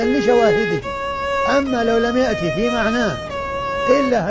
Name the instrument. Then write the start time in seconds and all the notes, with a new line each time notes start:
violin
0.00 G#4
0.81 C#5
1.66 D#5
3.29 C#5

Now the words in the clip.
لشواهده. أما لو لم يأتي في معناه إلا